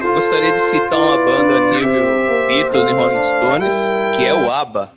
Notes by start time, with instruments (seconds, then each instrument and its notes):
0.00 tuba F4, trombone F4, horn A4, trumpet C5
0.91 tuba E4, horn B4, trumpet D5
1.35 tuba D4
1.80 tuba C4, trombone G4, horn C5, trumpet E5
2.27 tuba A#3
2.71 tuba A3, trombone C4, trumpet F5
3.13 trombone D4
3.59 tuba G3, trombone E4, horn A#4, trumpet G5